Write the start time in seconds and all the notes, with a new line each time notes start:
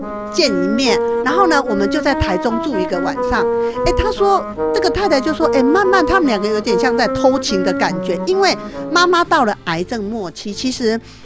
0.00 G#3
0.41 C#4
0.84 A#3
1.25 B3
1.63 C#4
2.09 D#4
2.48 E4
2.71 D#4
2.91 C#4
3.14 B3
3.35 A#3
3.72 B3
4.15 G#3
4.55 D#3
4.97 G#3
5.39 A#3
5.81 B3
6.22 G#3
6.66 A#3
7.03 C4
7.47 C#4
7.88 F#3
8.29 G#3
8.70 C#3